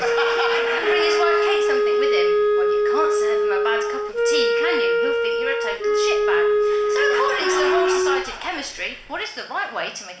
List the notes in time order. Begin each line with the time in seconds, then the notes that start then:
0.00 A#4
0.82 G#4
4.13 A#4
5.79 G#4
7.40 F#4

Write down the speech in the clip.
and bring his wife Kate something with him. Well, you can't serve him a bad cup of tea, can you? He'll think you're a total shitbag. So, according to the Royal Society of Chemistry, what is the right way to make